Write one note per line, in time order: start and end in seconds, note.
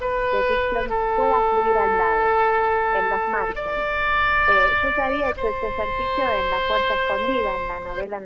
0.00 0.89 B4
0.89 3.55 A4
3.55 5.34 D5
5.36 8.04 C5